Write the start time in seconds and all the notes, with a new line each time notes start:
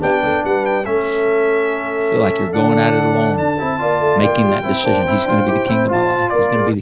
0.00 B3 D4 G4 G5
0.23 A4
0.44 G3 B4 F#5
0.65 G5
0.85 A3 C#4 A4 E5
2.52 D3 D4 F#5
3.37 D4 A5
3.58 C4 E4
3.78 A#3 F4 D5
3.99 A3
4.22 A#3 G5
4.42 G3
4.62 C4 E4 C5
4.83 A#3 D4
5.05 C4 E4
5.24 D4 F4
5.47 E4 G4
5.67 C4 E4
5.88 F4 A5
6.29 A#3 A#4 D5
6.51 G#4